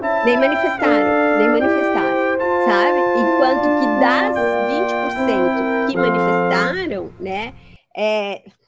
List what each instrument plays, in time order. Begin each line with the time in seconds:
0.00 tuba C#4, trombone E4, horn E5, trumpet A5
0.40 trumpet G5
0.78 tuba D4, trombone A4, horn D5, trumpet F5
1.59 tuba E4, trombone G4, trumpet G5
2.00 horn C5
2.39 trombone F4, tuba F4, trumpet A5
3.19 tuba E4
3.53 horn D5
3.60 tuba D4
3.94 tuba C4
4.35 tuba A#3, trumpet G5
5.14 tuba C4, trombone E4, horn C5
5.54 horn A#4
5.92 tuba F3, trombone C4, horn A4, trumpet F5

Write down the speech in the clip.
Nem manifestaram, nem manifestaram, sabe? Enquanto que das 20% que manifestaram, né? É,